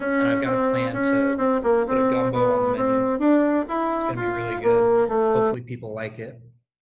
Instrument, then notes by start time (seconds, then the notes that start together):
bassoon
0.00 C#4
0.44 C4
0.92 C#4
1.37 C4
1.63 A#3
1.87 C4
2.32 B3
2.76 C4
3.19 D4
3.68 E4
4.16 F4
4.62 A#3
5.07 A3